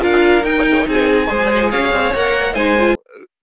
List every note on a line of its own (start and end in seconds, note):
0.00 0.43 D4
0.00 0.42 F4
0.00 0.85 A#4
0.00 0.44 F5
0.43 0.85 D#4
0.43 1.27 D#4
0.43 0.86 G5
0.86 1.29 C4
0.86 1.28 G#4
0.86 1.71 G#5
1.27 1.72 G#3
1.27 2.12 G#4
1.27 1.70 C5
1.70 1.92 C#4
1.70 2.53 C#5
1.70 2.13 F5
1.92 2.13 C4
2.14 2.54 A#3
2.14 2.55 A#4
2.14 2.54 F#5
2.53 2.95 G#3
2.53 2.76 D#4
2.53 2.95 C5
2.53 2.95 G#5
2.79 2.95 F4